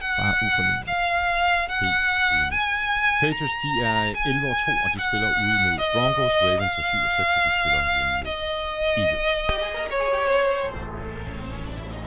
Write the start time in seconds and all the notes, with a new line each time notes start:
0.00 F#5
0.86 F5
1.68 F#5
2.50 G#5
3.31 A#5
4.14 G#5
4.98 F#5
5.78 D#5
6.59 F5
8.24 D#5
9.90 C#5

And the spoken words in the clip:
bare uforlignelig. Helt enig. Patriots, de er 11 og 2, og de spiller ude mod Broncos. Ravens er 7 og 6, og de spiller hjemme mod Eagles.